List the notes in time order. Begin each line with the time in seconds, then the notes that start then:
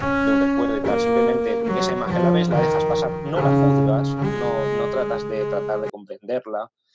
0.00 C#4
0.87 A#3
1.67 F#3
2.10 F3
2.53 D#3
3.39 C#3
4.22 G#3